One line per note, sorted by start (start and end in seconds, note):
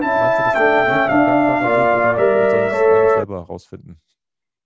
0.00 0.55 C#4
0.00 0.54 E4
0.00 1.65 E5
0.00 0.54 A5
0.54 1.09 A3
0.54 0.85 D4
0.54 1.08 G5
0.85 1.09 C#4
1.08 1.63 D4
1.08 2.15 F5
1.63 2.17 A#3
1.63 2.17 F4
1.63 2.69 D5
2.17 2.70 G3
2.17 2.71 A#4
2.17 3.24 E5
2.69 3.24 A3
2.69 3.24 A4
2.69 3.23 C#5